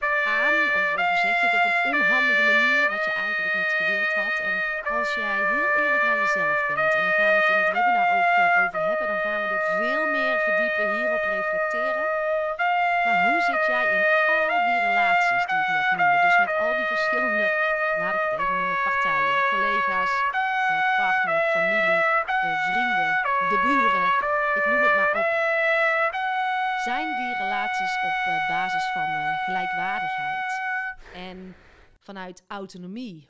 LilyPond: \new Staff \with { instrumentName = "trumpet" } { \time 4/4 \tempo 4 = 62 d''4 f''4 d''4 dis''4~ | dis''4 d''2 dis''4 | f''4 dis''2.~ | dis''4 f''4 dis''4 f''4 |
fis''8 f''8 dis''2 cis''4~ | cis''4 fis''4 e''4 fis''4 | cis''4 d''4 e''4 fis''4~ | fis''1 | }